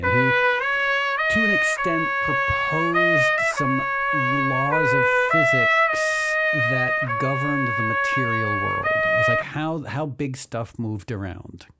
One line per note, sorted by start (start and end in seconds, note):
0.03 0.60 B4
0.60 1.17 C#5
1.17 1.76 D#5
1.77 2.93 C#5
2.93 3.37 D#5
3.37 3.52 E5
3.56 4.71 C#5
4.71 5.29 B4
5.29 5.88 E5
5.88 7.06 D#5
7.07 8.83 C#5
8.83 9.42 D#5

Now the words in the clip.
And he, to an extent, proposed some laws of physics that governed the material world. It was like how how big stuff moved around.